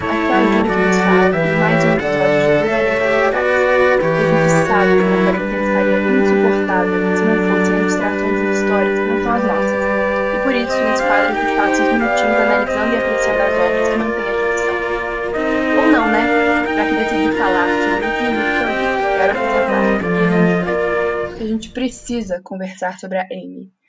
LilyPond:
<<
  \new Staff \with { instrumentName = "trumpet" } { \time 4/4 \tempo 4 = 90 cis''4 d''4 e''4 fis''4 | e''4 d''4 cis''2 | b'2 d''2 | b'2 d''2 |
dis''8 f''8 g''4 f''4 dis''4~ | dis''4 d''2 dis''4 | f''4 g''4 ais''4 g''4~ | g''4 f''8 dis''8 d''8 dis''8 d''4 | }
  \new Staff \with { instrumentName = "horn" } { \time 4/4 a'2 b'8 cis''8 d''4 | cis''4 b'2 ais'4 | b'4 g'4 a'2 | g'2 b'2 |
c''4 ais'8 c''8 d''4 c''4~ | c''4 ais'2~ ais'8 a'8 | ais'1 | dis''8 d''8 c''8 ais'8 a'4 ais'4 | }
  \new Staff \with { instrumentName = "cello" } { \time 4/4 e'4 fis'4 g'4 a'4~ | a'8 g'8 fis'4 g'4 fis'8 e'8 | d'1~ | d'2 g'2~ |
g'1 | f'2. dis'4 | d'4 dis'4 f'4 dis'8 f'8 | g'4 c'4 f'2 | }
  \new Staff \with { instrumentName = "cello" } { \time 4/4 a8 g8 fis4 e4 d4 | a4 b4 e4 fis4 | g2 fis2 | g1 |
c'8 d'8 dis'4 b4 c'8 ais8 | a4 ais2 c'4 | ais4 dis'4 d'4 dis'8 d'8 | c'8 ais8 a8 g8 f4 ais4 | }
>>